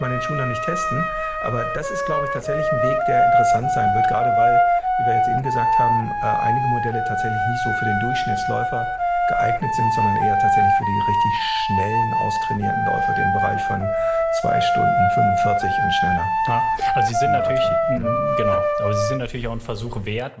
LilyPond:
\new Staff \with { instrumentName = "flute" } { \time 4/4 \tempo 4 = 100 dis''2. cis''4 | dis''4 f''4 fis''4 f''4 | fis''4 a''4 gis''4. fis''8~ | fis''2. f''4 |
a''4 g''4 ais''4 a''4~ | a''4 g''2 e''4 | f''2 g''4 a''4 | g''8 f''8 e''4 d''2 | }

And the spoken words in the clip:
man den Schuh noch nicht testen. Aber das ist, glaube ich, tatsächlich ein Weg, der interessant sein wird, gerade weil, wie wir jetzt eben gesagt haben, äh, einige Modelle tatsächlich nicht so für den Durchschnittsläufer geeignet sind, sondern eher tatsächlich für die richtig schnellen, austrainierten Läufer, den Bereich von zwei Stunden 45 und schneller. Ja, also sie sind natürlich, ja. Mm, genau, aber sie sind natürlich auch ein Versuch wert,